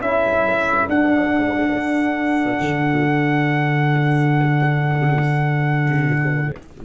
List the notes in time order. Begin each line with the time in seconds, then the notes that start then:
0.00 C#4 E4 A4 E5
0.88 D4 F#5
2.60 D3